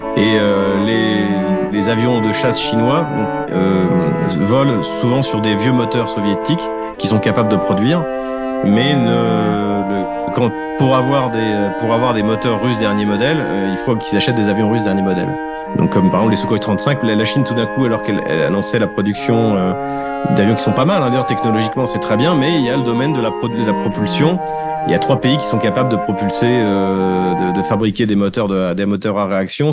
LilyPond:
<<
  \new Staff \with { instrumentName = "flute" } { \time 4/4 \tempo 4 = 69 a'2 e''4 fis''4 | e''2 c''2 | d''4 e''4 f''2 | g''2 gis''2 |
g''2 ais''4 gis''4~ | gis''2 f''2 | g''4 gis''4 ais''2 | g''4 f''2 g''4 | }
  \new Staff \with { instrumentName = "saxophone" } { \time 4/4 e'4 fis'4 a'2 | gis'4 b'4 a'2 | g'2 gis'4 ais'4~ | ais'2 c''4 ais'4~ |
ais'2. c''4~ | c''2 gis'2 | cis''4 c''4 ais'8 gis'8 ais'8 gis'8 | ais'8 g'8 c''4 ais'2 | }
  \new Staff \with { instrumentName = "horn" } { \time 4/4 cis'4. d'8 e'4 d'8 cis'8 | b4 e'2. | d'4 c'2 d'4 | dis'2. f'4 |
dis'1~ | dis'2 cis'2~ | cis'8 dis'8 f'2 dis'4~ | dis'2 d'4 ais4 | }
  \new Staff \with { instrumentName = "cello" } { \time 4/4 a8 gis8 fis4 cis4 d4 | e4 gis4 a2 | b4 c'4 f4 ais4 | dis'4 d'4 c'4 d'4 |
dis'2 g4 gis4~ | gis2 cis4 cis'8 c'8 | ais4 gis2 g8 f8 | dis4 gis4 ais4 dis4 | }
>>